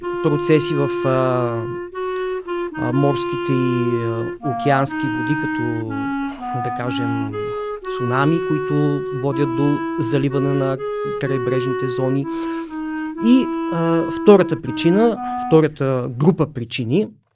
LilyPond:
\new Staff \with { instrumentName = "clarinet" } { \time 4/4 \tempo 4 = 123 f'1 | fis'4 f'8 dis'8 f'2~ | f'4 ais4 dis'2 | cis'4 b4 cis'4 gis'4 |
fis'2. e'4~ | e'4 fis'4 gis'4 fis'4~ | fis'4 e'4 dis'4 e'4~ | e'2 dis'4 b4 | }